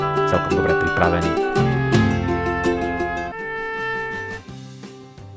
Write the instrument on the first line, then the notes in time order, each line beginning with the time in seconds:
oboe
0.00 E4
0.55 F#4
1.10 E4
1.42 F#4
1.64 G#4
2.22 A4
2.75 G#4
3.30 A4